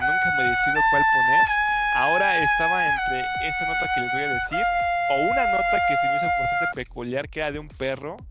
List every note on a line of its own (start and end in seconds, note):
0.00 0.75 F#5
0.75 1.47 A5
1.47 2.97 G#5
2.97 4.47 F#5
4.51 6.73 F5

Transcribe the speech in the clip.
nunca me decido cuál poner. Ahora estaba entre esta nota que les voy a decir o una nota que se me hizo bastante peculiar que era de un perro